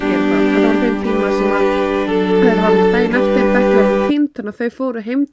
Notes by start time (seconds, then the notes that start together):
0.00 G3 B3 D4 G4
1.03 D4 G4 B4
2.06 F#3 A4
3.10 G3 G4 B4